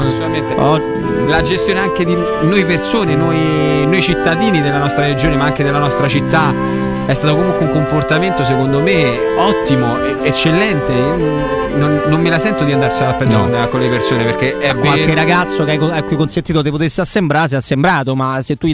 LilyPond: <<
  \new Staff \with { instrumentName = "flute" } { \time 4/4 \tempo 4 = 118 a'2 b'4 c''4 | d''4 b'4 e''2 | g''4. f''8 e''4 d''4 | c''2 d''4 e''4 |
f''4 e''8 d''8 c''4 d''4 | e''4 d''4 c''4 d''4 | e''4 f''4 e''8 d''8 c''4 | d''8 c''8 b'2. | }
  \new Staff \with { instrumentName = "violin" } { \time 4/4 e'1 | a'4 g'2.~ | g'2.~ g'8 f'8 | e'2 g'2 |
a'4 b'4 a'4. g'8~ | g'2 a'4 g'4~ | g'4 a'4 b'4 a'4~ | a'4 g'2. | }
  \new Staff \with { instrumentName = "cello" } { \time 4/4 c'2 b4 a8 c'8 | a4 d'4 c'2 | d'8 c'8 d'4 c'4 b4 | g2 b4 c'4~ |
c'4 b4 e'4 d'4 | c'4 b4 c'4 d'4 | c'2 b4 e'4 | d'1 | }
  \new Staff \with { instrumentName = "tuba" } { \time 4/4 a,4 a4 gis4 a4 | fis4 g4 c4 c'4 | b2 c'4 g4 | c2 g4 c'4 |
a4 gis4 a4 b4 | c'4 g4 a4 b4 | c'4 a4 gis4 a8 g8 | fis4 g2. | }
>>